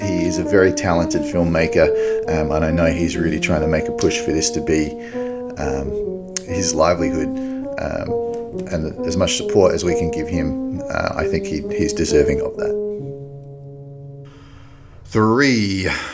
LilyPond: \new Staff \with { instrumentName = "tuba" } { \time 4/4 \tempo 4 = 134 dis'4 d'4 dis'8 d'8 c'8 ais8 | a4 ais4 c'4 f4 | ais2.~ ais8 b8~ | b8 ais8 gis8 fis4 b4 c'8~ |
c'4 cis'4 ais4 fis4 | b4 gis4 ais4 c'4 | cis'4 g4 gis4 a4 | gis4 cis2. | }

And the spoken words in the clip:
He is a very talented filmmaker, um, and I know he's really trying to make a push for this to be um, his livelihood. Um, and as much support as we can give him, uh, I think he, he's deserving of that. Three,